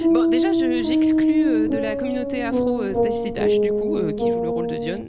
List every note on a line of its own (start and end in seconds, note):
0.00 0.83 E4
0.83 1.66 D#4
1.69 2.51 C#4
2.51 2.92 B3
2.94 3.36 A#3
3.37 4.18 G#3
4.18 5.02 A#3